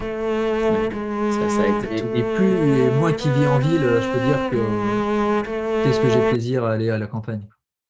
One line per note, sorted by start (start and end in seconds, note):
0.00 0.90 A3
0.92 1.83 G#3
1.84 3.19 A3
3.19 3.61 B3
3.61 4.52 C4
4.54 5.45 G#3
5.45 6.36 A3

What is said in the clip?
ouais. Ça, ça aide tout. Et, et plus et moi qui vis en ville, je peux dire que qu'est-ce que j'ai plaisir à aller à la campagne.